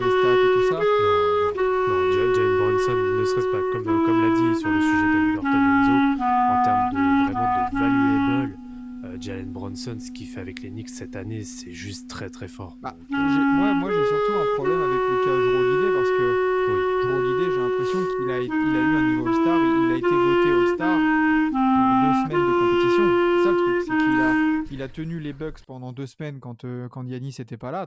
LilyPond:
\new Staff \with { instrumentName = "clarinet" } { \time 4/4 \tempo 4 = 78 fis'4 gis'4 fis'2~ | fis'4 e'4 dis'4 cis'4 | b4 cis'8 b8 cis'4 b4~ | b1~ |
b4 cis'4 gis'4 fis'4~ | fis'1 | dis'4 e'4 f'4 dis'4 | c'4 f'2 dis'4 | }